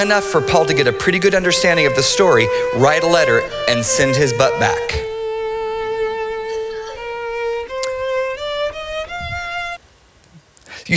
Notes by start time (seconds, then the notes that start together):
0.00 G4
1.42 C5
2.10 B4
2.79 C5
3.50 D5
3.85 C5
4.20 A#4
4.91 A4
6.96 A#4
7.68 C5
8.37 D5
8.72 D#5
9.07 F5